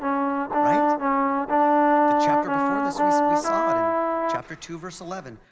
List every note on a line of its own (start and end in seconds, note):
0.00 0.49 C#4
0.53 0.99 D4
0.99 1.48 C#4
1.49 2.45 D4
2.45 2.94 C#4
2.97 3.43 D4
3.43 4.41 E4